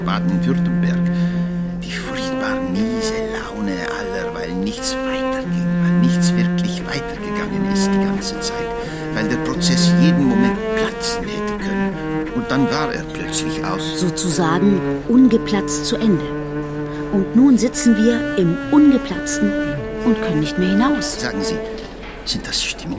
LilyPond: \new Staff \with { instrumentName = "cello" } { \time 4/4 \tempo 4 = 88 f2. c'4 | a4 ais2 c'4 | f2 ais8 gis8 g4 | ais4 dis4 f4 g8 a8 |
ais8 gis8 g8 dis8 ais4 dis4~ | dis4 cis4 d2~ | d2 d'4 cis'4 | d'4 a4 d'4 a4 | }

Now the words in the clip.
Baden-Württemberg. Die furchtbar miese Laune aller, weil nichts weiterging, weil nichts wirklich weitergegangen ist die ganze Zeit, weil der Prozess jeden Moment platzen hätte können. Und dann war er plötzlich aus. Sozusagen ungeplatzt zu Ende. Und nun sitzen wir im Ungeplatzten und können nicht mehr hinaus. Sagen Sie, sind das Stimmen